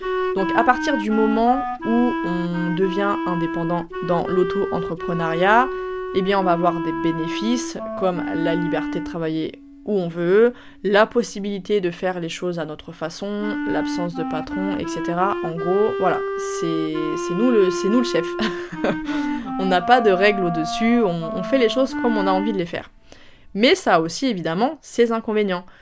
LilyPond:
\new Staff \with { instrumentName = "clarinet" } { \time 4/4 \tempo 4 = 85 fis'8 e'8 dis'8 cis'8 b8 e'4 dis'8 | e'4. fis'8 g'4 fis'4~ | fis'4 e'2 a8 d'8~ | d'4 cis'2.~ |
cis'2. d'4 | c'8 d'8 e'8 f'8 g'2 | f'2~ f'8 dis'8 d'8 c'8 | ais2 a4 d'4 | }